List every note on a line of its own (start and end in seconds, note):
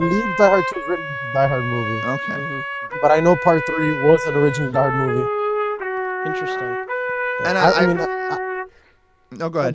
0.00 0.72 C5
0.73 2.89 C#5
2.90 4.71 B4
4.73 5.06 A4
5.06 5.79 G#4
5.80 6.88 F#4
6.88 7.58 B4
7.58 7.95 A#4
7.96 8.68 F#4